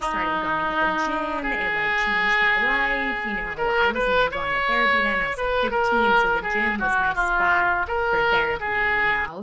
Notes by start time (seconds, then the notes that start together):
0.01 D#4
1.42 G#4
3.57 A#4
3.94 B4
4.31 C#5
5.37 B4
5.70 A#4
6.42 G#4
6.79 F#4
7.15 F4
7.87 A#4
8.60 G#4